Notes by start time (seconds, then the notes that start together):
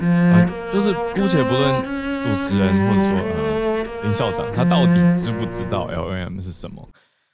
0.00 F3
0.48 A#3
1.19 C4
1.84 C#4
2.50 G3
3.19 A3
3.85 A#3
4.56 F3
5.22 A#2